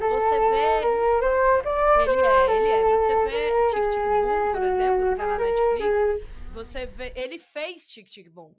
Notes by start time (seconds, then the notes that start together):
0.00 A4
0.81 A#4
1.21 C5
1.64 D5
2.06 C5
2.47 A4
3.31 A#4
3.72 G#4
4.53 F#4
5.18 G#4
5.38 A#4
5.79 G#4